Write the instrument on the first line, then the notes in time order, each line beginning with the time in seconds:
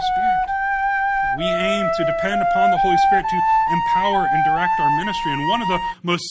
flute
0.00 F#5
0.46 G5
1.37 E5
2.29 F5
2.75 G5
3.22 A5
3.67 A#5
4.12 G5
4.56 A5
5.01 A#5